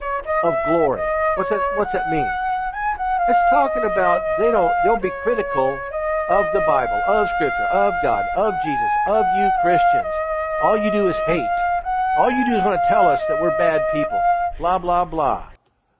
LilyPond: \new Staff \with { instrumentName = "flute" } { \time 4/4 \tempo 4 = 132 cis''8 dis''8 e''4 dis''4 cis''4 | fis''2 gis''8 fis''8 f''4 | dis''2 f''4 cis''4~ | cis''4 dis''2 f''4~ |
f''2~ f''8 fis''8 gis''4 | fis''4 f''4 dis''2~ | dis''4 f''4 fis''4 gis''8 fis''8 | f''4 dis''2 f''4 | }